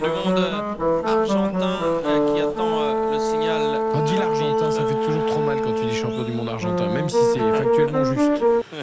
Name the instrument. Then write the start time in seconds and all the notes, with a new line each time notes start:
bassoon
0.00 E3
0.23 F#3
0.49 G#3
0.78 E3
1.02 A3
1.27 G3
1.52 F#3
1.78 E3
2.02 D3
2.54 A3
6.60 F3
7.11 A#3
7.37 A3
7.62 A#3
7.92 C4
8.14 D4
8.39 A#3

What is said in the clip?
du monde euh, argentin euh, qui attend euh, le signal. On dit l'Argentin, ça fait toujours trop mal quand tu dis champion du monde argentin, même si c'est factuellement juste.